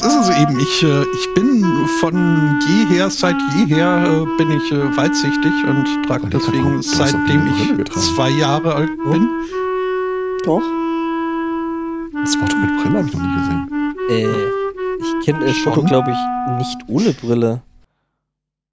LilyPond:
\new Staff \with { instrumentName = "clarinet" } { \time 4/4 \tempo 4 = 114 ais4 fis'2 e'4 | d'2 cis'4 d'4 | e'4 d'2. | e'4 d'2 e'4~ |
e'8 dis'8 e'4 fis'2 | e'2. d'4~ | d'4 cis'4 d'8 fis'8 g'4 | fis'8 e'8 dis'4 b2 | }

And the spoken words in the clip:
ist es eben. Ich, äh, ich bin von jeher, seit jeher äh, bin ich äh, weitsichtig und trage deswegen, seitdem ich zwei Jahre alt Oh. bin. Doch. Das Spotto mit Brille habe ich noch nie gesehen. Äh, ich kenne äh, Spotto, Schon? glaube ich, nicht ohne Brille.